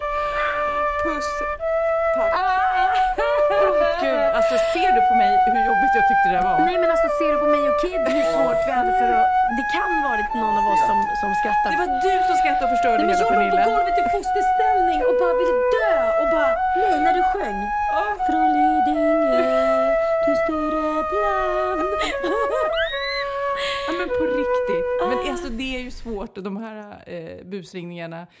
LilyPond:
\new Staff \with { instrumentName = "flute" } { \time 4/4 \tempo 4 = 76 d''2 e''4 fis''4 | d''4 e''4 fis''4 g''4 | fis''8 e''8 d''4 e''4 fis''4 | gis''4 a''4 gis''4 fis''4 |
f''2 fis''4 b'4 | e''4 fis''4 gis''4 fis''4 | e''2 dis''2 | cis''8 dis''16 e''16 cis''4. b'4. | }